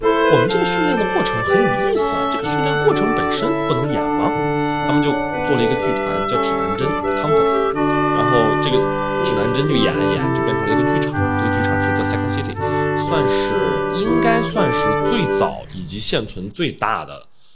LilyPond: <<
  \new Staff \with { instrumentName = "oboe" } { \time 4/4 \tempo 4 = 124 c''4 f''4 d''2 | e''4 fis''4 d''4 e''4 | fis''1 | e''2 d''8 e''4. |
d''2 b'2 | c''8 b'8 a'2 g'4~ | g'2 a'4 b'4~ | b'4 cis''4 d''4 b'4 | }
  \new Staff \with { instrumentName = "clarinet" } { \time 4/4 a'8 b'8 c''2 b'4 | a'1~ | a'2. b'4~ | b'4 a'4. b'8 a'8 g'8 |
fis'2 g'2~ | g'2 fis'4 d'4~ | d'2 fis'4 g'4~ | g'2 a'4. g'8 | }
  \new Staff \with { instrumentName = "saxophone" } { \time 4/4 e'4 a'2 g'4 | cis'4 d'4 fis'4 e'4 | d'1~ | d'4 cis'4 d'4 cis'4 |
d'1 | c'8 d'8 e'4 d'4 b4~ | b2 d'2~ | d'4 e'4 d'2 | }
  \new Staff \with { instrumentName = "tuba" } { \time 4/4 a4 f4 fis4 g4 | a4 d4 d'4 cis'4 | d'4 d4 d'8 cis'8 b8 a8 | g2 fis8 g8 a4 |
d2 g4 fis4 | e8 d8 c4 d4 g,4~ | g,2 d4 g4 | fis4 e4 fis8 d8 g4 | }
>>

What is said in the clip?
我们这个训练的过程很有意思啊，这个训练过程本身不能演吗？他们就 做了一个剧团叫指南针 （Compass），然后这个 指南针就演演就变成了一个剧场，这个剧场是 The Second City，算是应该算是最早以及现存最大的